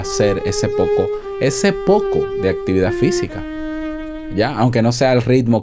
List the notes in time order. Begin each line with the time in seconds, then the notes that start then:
0.00 G4
0.38 G#4
1.22 G4
2.85 F4
3.28 D#4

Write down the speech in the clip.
hacer ese poco, ese poco de actividad física. Ya, aunque no sea el ritmo